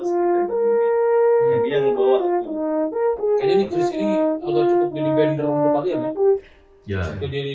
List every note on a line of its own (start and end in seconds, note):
0.00 0.48 F4
0.48 1.70 A#4
1.70 1.95 G#4
1.95 2.19 G4
2.19 2.43 F4
2.46 2.92 D#4
2.92 3.16 A#4
3.19 3.40 G#4
3.40 3.65 G4
3.70 3.91 F4
3.91 4.40 D#4
4.42 4.90 F4
4.90 5.37 D#4
5.37 5.86 D4
5.90 6.14 D#4
6.15 6.40 G4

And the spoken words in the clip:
sih dari lagu ini nah Hmm. dia yang ngebawa tuh Kayaknya nih Chris ini agak cukup jadi bender untuk kalian ya. Ya. Jadi di,